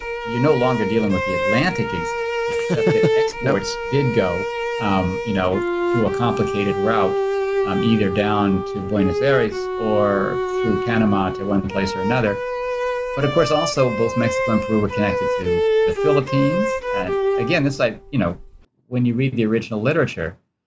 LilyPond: \new Staff \with { instrumentName = "violin" } { \time 4/4 \tempo 4 = 109 ais'2 c''4 ais'4~ | ais'4 a'4 ais'2~ | ais'2 f'4 g'4~ | g'1~ |
g'16 gis'4 fis'2~ fis'8.~ | fis'4~ fis'16 ais'4 b'4.~ b'16 | d''4 c''2 b'4 | a'4 g'8 c''4 b'8 g'4 | }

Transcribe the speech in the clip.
you're no longer dealing with the Atlantic exactly except that exports nope. did go, um, you know, through a complicated route, um, either down to Buenos Aires or through Panama to one place or another. But of course, also both Mexico and Peru were connected to the Philippines. And again, this like you know, when you read the original literature,